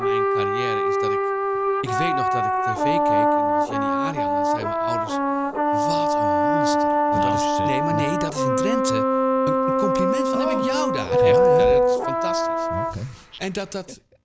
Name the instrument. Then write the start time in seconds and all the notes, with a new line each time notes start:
trombone
0.00 G4
1.85 F#4
2.77 D4
3.70 C#4
4.14 D4
4.62 E4
5.07 C#4
5.55 D4
8.33 C4
11.07 B3
12.03 E4